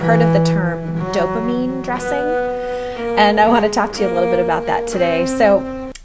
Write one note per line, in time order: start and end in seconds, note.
0.00 0.98 E3
0.99 1.97 F#3
1.98 2.96 B3
2.96 3.45 A#3
3.46 3.95 G#3
3.95 4.94 A#3
4.95 5.92 C4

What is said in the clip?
heard of the term dopamine dressing, and I want to talk to you a little bit about that today. So